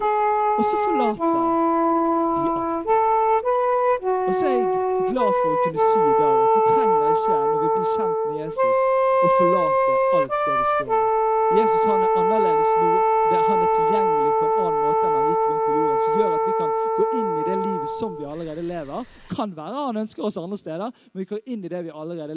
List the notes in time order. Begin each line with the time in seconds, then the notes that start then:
0.00 G#4
1.15 E4
2.84 A4
3.42 B4
3.99 F#4
5.15 B4
5.72 A4
8.56 C5
10.28 D5
10.86 A4